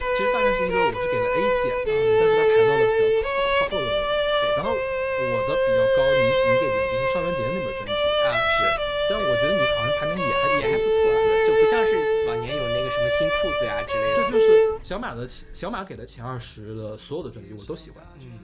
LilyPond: \new Staff \with { instrumentName = "violin" } { \time 4/4 \tempo 4 = 130 b'4. ais'8 b'2 | a'2. cis''4 | d''2 c''2~ | c''1~ |
c''4 d''4 e''4 d''4~ | d''2 cis''4 a'4~ | a'2. d''4~ | d''2 cis''4 a'4 | }